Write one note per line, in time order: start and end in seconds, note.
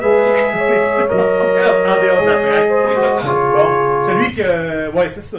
0.00 1.09 G#3
0.00 1.08 G#4
0.00 0.54 B4
0.00 1.08 E5
0.57 2.68 C#5
1.08 2.19 F#3
1.08 2.15 A#4
1.08 3.24 D#5
2.17 3.22 G#3
2.17 2.95 G#4
2.68 3.22 C5
2.95 3.22 F#4
3.22 4.29 C#3
3.22 4.32 F4
3.22 4.31 G#4
3.22 4.32 C#5